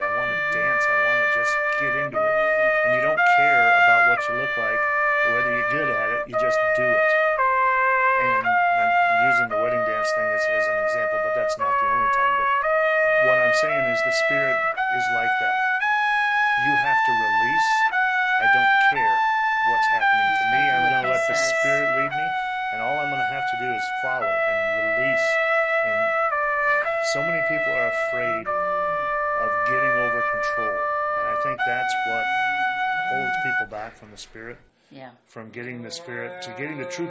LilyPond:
\new Staff \with { instrumentName = "trumpet" } { \time 4/4 \tempo 4 = 57 d''2 dis''4 f''4 | d''2 dis''4 c''4 | f''4 dis''2 cis''4 | dis''4 e''4 fis''4 gis''4 |
a''4 fis''8 g''8 a''4 g''4 | e''4 fis''2 e''4~ | e''4 d''8 e''4. d''4~ | d''2 fis''2 | }